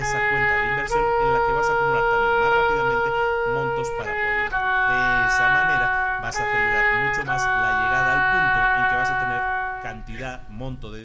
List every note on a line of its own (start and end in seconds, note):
0.00 0.90 G#4
0.90 4.04 A#4
4.04 4.50 G#4
4.51 6.33 F#4
6.33 7.24 G#4
7.26 9.99 F#4